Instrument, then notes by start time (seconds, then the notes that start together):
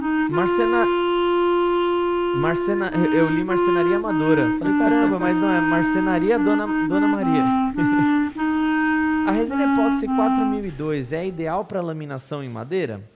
clarinet
0.00 D#4
0.30 F4
2.88 D#4
3.46 F4
4.03 D#4
4.59 D4
5.16 D#4
6.33 D4
6.62 D#4
6.88 D4
7.17 C4
7.73 D4
8.35 D#4
9.45 C#4
10.02 C4